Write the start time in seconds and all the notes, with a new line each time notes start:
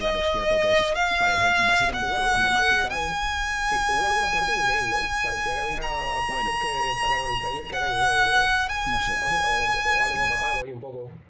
0.00 D#5
0.95 F5
1.93 F#5
2.89 G#5
5.81 A#5
7.72 F#5
8.68 G#5